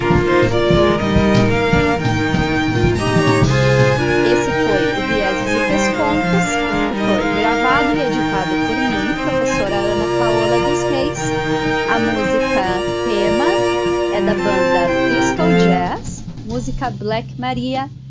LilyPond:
<<
  \new Staff \with { instrumentName = "violin" } { \time 4/4 \tempo 4 = 121 ais'8 c''8 d''4 dis''4 f''4 | g''2 ais''4 gis''4~ | gis''4 g''2 gis''8 g''8 | f''2 dis''8 f''4. |
g''2. gis''8 ais''8~ | ais''2~ ais''8 g''4.~ | g''4 gis''8 ais''2~ ais''8~ | ais''4 a''4 g''4 f''4 | }
  \new Staff \with { instrumentName = "violin" } { \time 4/4 f'4 ais'2.~ | ais'2 dis''8 cis''8 c''4 | ais'2 c''2~ | c''4 ais'2.~ |
ais'2~ ais'8 c''4 d''8~ | d''2~ d''8 ais'4.~ | ais'8 c''4 d''2~ d''8~ | d''4 c''4. ais'8 a'4 | }
  \new Staff \with { instrumentName = "viola" } { \time 4/4 d'8 dis'8 f'4 dis'4. d'8 | dis'4. f'8 g'4 gis'4 | f'4 dis'2.~ | dis'4 d'4 dis'4. d'8 |
dis'2.~ dis'8 f'8~ | f'2~ f'8 dis'4.~ | dis'4. f'2~ f'8~ | f'2 e'4 c'4 | }
  \new Staff \with { instrumentName = "cello" } { \time 4/4 ais4. gis8 g4 ais4 | dis2 dis'4 f'4 | d'4 dis'8 d'8 c'8 ais8 gis8 g8 | gis8 f8 ais8 gis8 g8 gis8 ais4 |
dis4. dis'8 d'8 c'4 ais8~ | ais2~ ais8 dis4 dis'8 | d'8 c'4 ais2~ ais8~ | ais8 g8 c'4 c4 f4 | }
>>